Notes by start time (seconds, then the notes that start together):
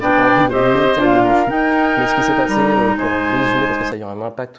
0.00 B3 D4 D5 G5
0.49 C4 G4 C5 D#5
0.97 D4 F4
1.03 F5
1.24 A#4
1.48 D#4 G5
2.47 G3 A#5
2.96 G#3 C5 G#5